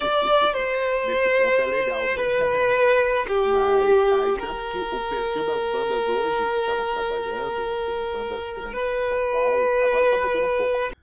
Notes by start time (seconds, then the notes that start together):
0.00 D5
0.53 C5
2.16 B4
3.28 G4
4.39 A#4
8.73 B4